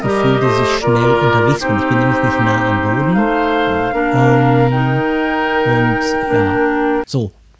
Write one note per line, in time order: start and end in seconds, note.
0.00 0.40 G3
0.00 0.82 G4
0.00 0.40 A#4
0.00 0.78 D#5
0.40 0.81 A3
0.40 0.79 C5
0.79 1.58 A#3
0.79 1.59 F4
0.79 1.59 A#4
0.79 1.57 D5
1.59 3.16 C4
1.59 3.91 D#4
1.59 3.15 G4
1.59 3.13 C5
3.13 3.92 A3
3.13 3.94 C5
3.13 4.69 F5
3.91 4.69 A#3
3.91 4.69 D4
3.91 7.04 A#4
4.69 6.25 D#3
4.69 6.26 D#4
4.69 7.04 G5
6.26 7.04 A#3
6.26 7.04 D4